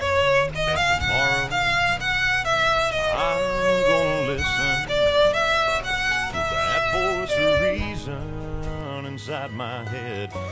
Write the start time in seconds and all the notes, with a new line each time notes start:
0.00 C#5
0.55 D#5
0.76 F5
1.00 F#5
1.50 F5
2.00 F#5
2.44 E5
2.91 D#5
3.18 C#5
4.37 F#5
4.88 D5
5.33 E5
5.84 F#5
6.33 E5
7.28 D5